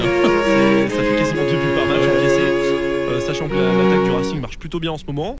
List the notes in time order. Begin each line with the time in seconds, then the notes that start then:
0.00 A#3 F4 A#4 C#5
0.23 G#3
0.44 G3 E4
0.87 G#3 D#4 G#4 C5
1.32 C#3 F4 C#5
3.48 F#3 C#4 F#4 A#4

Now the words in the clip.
Hein. c'est ça fait quasiment 2 buts par match Ouais, encaissés. Euh, sachant que la- l'attaque du Racing marche plutôt bien en ce moment.